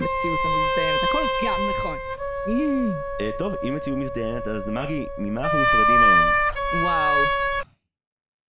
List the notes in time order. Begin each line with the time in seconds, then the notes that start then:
0.00 C5
2.17 C#5
5.42 D5
6.55 C#5